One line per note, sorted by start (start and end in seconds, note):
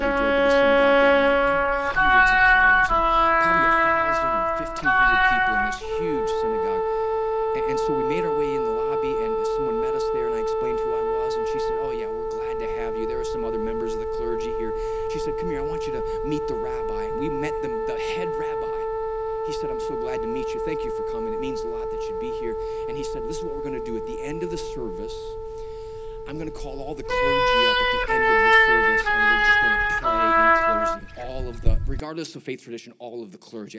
0.00 1.94 C#4
1.94 2.88 F#4
2.88 4.82 E4
4.83 5.80 F#4
5.80 27.09 A4
27.09 28.06 B4
28.07 29.04 A4
29.04 30.01 G#4
30.03 30.99 E4